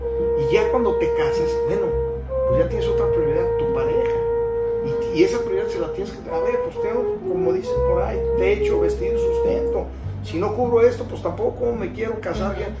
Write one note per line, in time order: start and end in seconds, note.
0.00 2.26 A#4
2.28 2.69 C5
2.69 6.27 A#4
6.27 6.72 B4
6.75 6.94 A#4
6.94 7.17 G#4
7.21 7.63 F#4
7.63 8.08 B4
8.11 8.54 A#4
8.54 8.97 G#4
8.97 9.88 A#4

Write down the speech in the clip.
Y ya cuando te cases, bueno, pues ya tienes otra prioridad, tu pareja. Y, esa prioridad se la tienes que... A ver, pues tengo, como dicen por ahí, techo, vestido, sustento. Si no cubro esto, pues tampoco me quiero casar ya.